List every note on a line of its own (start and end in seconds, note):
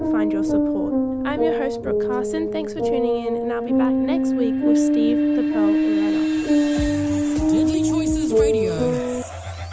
0.00 0.46 D#4
0.48 0.90 D4
0.90 1.36 C4
1.37 1.83 A#3
1.84 2.77 G#3
2.79 3.68 A#3
3.68 4.60 C4
4.60 5.50 D4
5.50 6.42 D#4
6.46 7.36 D4
7.36 8.29 D#4
8.30 8.76 A3
8.77 9.22 B3